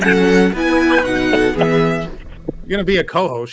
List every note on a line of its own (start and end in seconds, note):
0.00 0.51 F#3
0.00 0.53 C#4
0.00 0.52 A4
0.00 0.52 F#5
0.52 1.04 B3
0.52 1.02 E4
0.52 1.29 B4
0.52 1.04 G#5
1.02 1.54 B2
1.02 1.54 D#4
1.02 1.55 F#5
1.31 1.54 A4
1.54 2.06 E3
1.54 2.05 B3
1.54 2.05 G#4
1.54 2.09 E5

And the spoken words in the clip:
Jesus. You're gonna be a co-host.